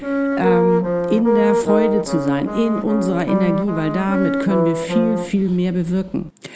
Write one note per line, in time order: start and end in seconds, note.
0.00 0.41 C#4
0.41 0.81 A#3
0.81 1.22 F3
1.23 1.63 A#3
1.63 2.04 D#3
2.04 2.45 C#3
2.45 2.84 G#3
2.84 3.24 C#3
3.26 3.65 G3
3.65 4.06 G#3
4.07 4.46 C#4
4.46 4.86 E3
4.87 5.28 F3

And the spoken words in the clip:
ähm, in der Freude zu sein, in unserer Energie, weil damit können wir viel, viel mehr bewirken.